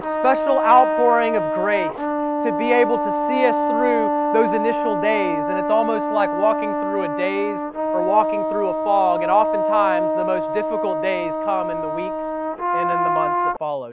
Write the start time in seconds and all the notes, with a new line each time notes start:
0.00 D#4
1.96 D4
7.73 D#4
12.58 F4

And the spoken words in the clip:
special outpouring of grace to be able to see us through those initial days. And it's almost like walking through a daze or walking through a fog. And oftentimes, the most difficult days come in the weeks and in the months that follow,